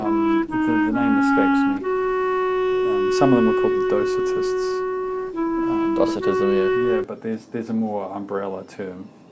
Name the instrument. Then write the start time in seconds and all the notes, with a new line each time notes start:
clarinet
0.00 E4
0.48 D#4
0.90 C#4
1.80 F#4
5.33 E4
6.18 F#4